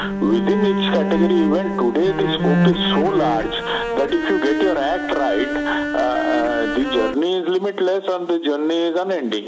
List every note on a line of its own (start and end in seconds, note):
0.00 2.05 G3
2.05 2.38 D#3
2.38 2.72 F3
2.75 3.05 G3
3.05 3.39 D#3
3.43 4.08 A#3
4.08 4.77 D#4
4.77 6.12 D4
6.12 6.46 D#4
6.46 6.81 D4
6.83 7.14 C4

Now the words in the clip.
within each category even today the scope is so large that if you get your act right, uh, uh, the journey is limitless and the journey is unending.